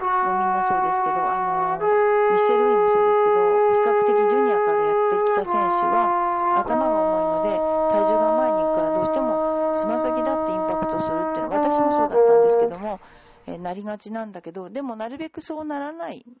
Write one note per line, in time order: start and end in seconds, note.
0.00 1.80 F#4
1.80 5.43 G#4
5.44 6.65 F4
6.67 11.51 D#4
11.51 12.10 D4
12.10 12.71 A#3